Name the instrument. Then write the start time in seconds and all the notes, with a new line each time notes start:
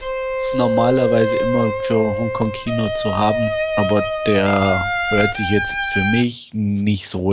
violin
0.00 C5
2.66 D#5
4.45 F5
5.34 G5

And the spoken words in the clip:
normalerweise immer für Hongkong-Kino zu haben, aber der hört sich jetzt für mich nicht so